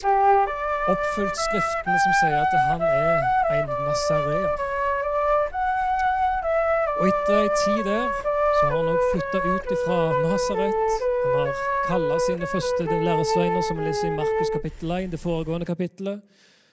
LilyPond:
\new Staff \with { instrumentName = "flute" } { \time 4/4 \tempo 4 = 131 g'4 d''2 e''4 | g''4 fis''4 e''4 fis''8 e''8 | d''2 cis''4 d''4 | fis''2 e''4 d''4~ |
d''4 cis''4 d''4 b'4 | cis''4 b'2 a'4 | b'4 cis''4 b'4 cis''8 b'8 | a'2 gis'4 a'4 | }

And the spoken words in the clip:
oppfylt skriftene som sier at han er en nasareer. Og etter ei tid der så har han òg flytta ut fra Nasaret. Han har kalla sine første læresveiner, som vi leser i Markus kapittel 1, det foregående kapittelet.